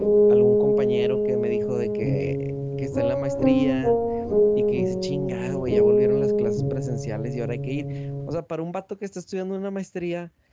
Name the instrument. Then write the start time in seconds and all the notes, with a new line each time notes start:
tuba
0.00 G#3
2.03 C#3
2.94 C#4
3.40 C4
3.83 A#3
4.30 G#3
4.75 F#3
5.69 G#3
6.57 C#3